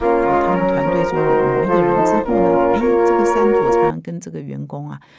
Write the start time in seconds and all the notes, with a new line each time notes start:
0.00 A#3 C#4 F4 A#4
0.28 G#3
0.55 F#3 A#4
0.85 F3
1.09 D#3 F#4 C5
1.67 F3 F4 A4
1.95 D#4
2.24 A#2 C#4 F4 A#4
2.80 A#3 F4 A#4 C#5
3.36 F#4
3.67 F4